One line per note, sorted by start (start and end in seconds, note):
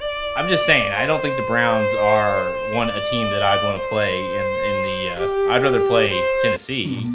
0.00 0.94 D5
0.94 2.81 C5
2.81 3.75 D5
3.75 5.16 C5
5.17 6.10 G4
6.10 6.56 C5